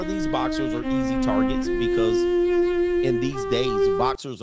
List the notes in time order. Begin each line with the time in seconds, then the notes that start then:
0.00 D#4
0.82 C4
1.65 F4
3.32 G4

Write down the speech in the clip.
of these boxers are easy targets because in these days, boxers